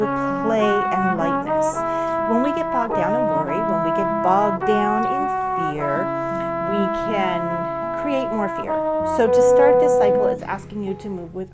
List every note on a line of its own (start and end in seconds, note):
0.00 0.58 C#4
0.59 1.17 F#4
1.17 1.45 C#4
1.45 1.74 D#4
1.74 2.89 E4
2.91 3.46 D#4
3.46 4.60 E4
4.60 5.76 F#4
5.79 8.67 E4
8.67 9.23 D#4
9.23 10.38 B3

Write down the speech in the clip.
with play and lightness. When we get bogged down in worry, when we get bogged down in fear, we can create more fear. So, to start this cycle, it's asking you to move with